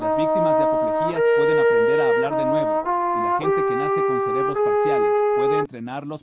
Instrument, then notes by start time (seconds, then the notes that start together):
trombone
0.00 D#4
1.14 A#4
2.28 D#4
2.85 F4
3.43 G4
4.54 G#4